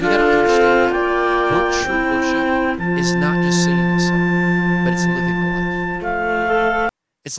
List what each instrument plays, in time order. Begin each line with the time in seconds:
0.00 cello D4, clarinet F4 F5, viola A4
0.47 cello C4
0.89 cello A#3, viola D5, clarinet G5
1.85 cello C4, clarinet E4, viola C5
2.78 cello F3, clarinet F4 A5
6.00 cello A3, clarinet F5
6.46 clarinet A4